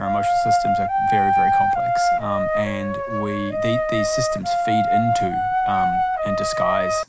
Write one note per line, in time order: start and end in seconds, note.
0.00 0.87 F5
0.87 1.74 G5
1.74 2.19 F5
2.19 2.64 D#5
2.64 3.50 C#5
3.50 4.38 D#5
4.42 5.29 F5
5.29 6.16 F#5
6.16 7.03 D#5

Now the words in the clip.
our emotional systems are very very complex, um, and we the, these systems feed into um, and disguise